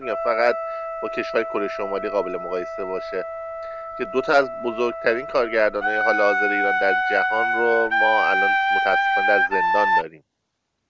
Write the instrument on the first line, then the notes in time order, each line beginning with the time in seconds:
trumpet
0.00 E5
5.80 F#5
7.90 G5
9.50 A5